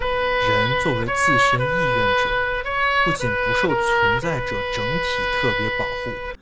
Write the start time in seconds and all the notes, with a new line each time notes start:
0.00 B4
1.06 C#5
1.58 B4
2.64 C#5
3.19 B4
3.68 A#4
4.22 B4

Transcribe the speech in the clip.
人作为自身意愿者，不仅不受存在者整体特别保护，